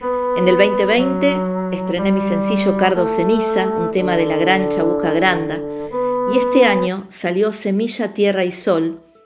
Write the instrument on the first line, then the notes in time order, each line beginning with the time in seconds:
bassoon
0.00 B3
0.96 F#3
1.96 G3
2.93 A3
3.97 D3
5.90 B3